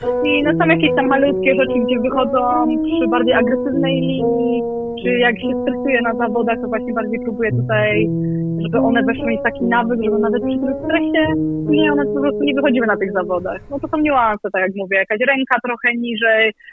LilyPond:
\new Staff \with { instrumentName = "tuba" } { \time 4/4 \tempo 4 = 144 b4 e4 b4 fis4 | b4 cis'4 dis'4 e'4 | b4 e4 ais2 | fis4 b2.~ |
b2 b,4 e4~ | e4 c'4 cis'4 fis4 | gis4 c'8 cis'8 dis'4 dis4 | gis1 | }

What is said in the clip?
i no są jakieś tam malutkie rzeczy, gdzie wychodzą przy bardziej agresywnym sztywnej linii, czy jak się stresuje na zawodach, to właśnie bardziej próbuję tutaj, żeby one weszły mi w taki nawyk, żeby nawet przy tym stresie później one po prostu nie wychodziły na tych zawodach. No to są niuanse, tak jak mówię, jakaś ręka trochę niżej,